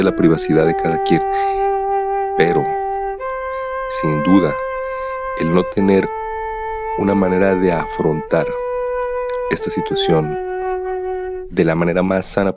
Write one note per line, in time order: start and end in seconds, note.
0.00 0.32 E4
0.32 0.63 F#4
0.63 3.19 G4
3.19 5.74 C5
5.76 8.29 A4
8.29 9.57 B4
9.59 9.89 A4
9.89 10.21 G4
10.21 11.49 F#4